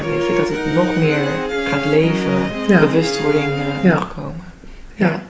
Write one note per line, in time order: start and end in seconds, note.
0.00 0.51 A#3
0.00 0.52 F4
0.00 1.00 A#4
0.00 0.50 C#5
0.50 1.51 D#4
0.50 1.02 D#4
0.50 1.48 F#5
1.01 1.51 C4
1.01 2.00 G#4
1.48 2.51 C#4
1.48 2.02 C#4
1.48 1.97 F5
2.00 2.49 F#3
2.00 2.50 A#4
2.00 2.99 D#5
2.49 2.98 G#3
2.49 3.00 C4
2.49 4.00 G#4
3.00 4.00 C#3
3.00 3.49 C#4
3.00 3.99 F5
3.49 3.98 C4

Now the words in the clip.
Weet je, dat het nog meer gaat leven, Ja. bewustwording eh, Ja. mag komen. Ja.